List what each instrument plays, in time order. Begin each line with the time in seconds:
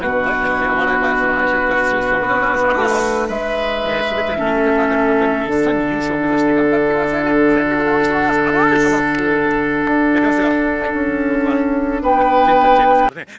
0.00 bassoon B2, clarinet D4, oboe F#4, flute B4
2.20 bassoon B3
2.75 bassoon A3
3.27 bassoon G#3, oboe B4, flute E5
4.37 bassoon A3, clarinet C#4, oboe A4
5.46 bassoon D3, clarinet D4, flute F#5
9.85 bassoon D4
10.93 bassoon C#4
12.02 bassoon B3, oboe B4, flute G5